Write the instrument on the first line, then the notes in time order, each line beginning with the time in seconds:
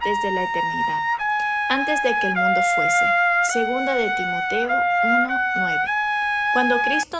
trumpet
0.00 A#5
1.18 G#5
2.35 F5
3.49 F#5
4.68 F5
5.28 F#5
5.86 G#5